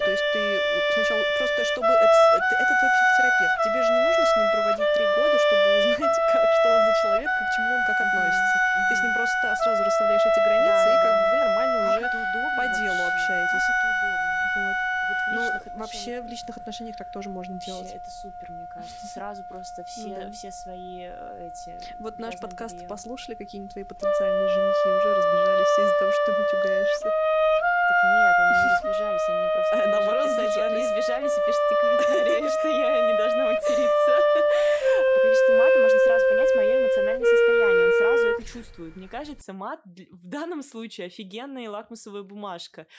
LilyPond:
\new Staff \with { instrumentName = "clarinet" } { \time 4/4 \tempo 4 = 50 d''4. e''8 fis''4 e''4 | d''4 e''4 fis''2 | e''2 fis''2~ | fis''4 f''2.~ |
f''1 | d''2~ d''8 dis''8 f''4 | dis''2 d''4 dis''4 | d''4 c''2 ais'4 | }